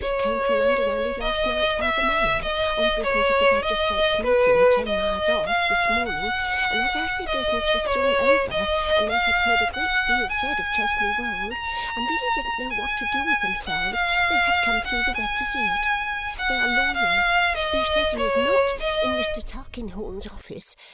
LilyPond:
\new Staff \with { instrumentName = "violin" } { \time 4/4 \tempo 4 = 99 cis''2 dis''4 e''4 | dis''4 cis''4 dis''4 b'4 | dis''4 f''4 fis''2 | dis''4 cis''4 dis''4 f''4 |
fis''4 gis''2 ais''4~ | ais''4 gis''4. fis''8 f''4~ | f''8 fis''8 gis''2 fis''4 | f''4 dis''4 cis''4 dis''4 | }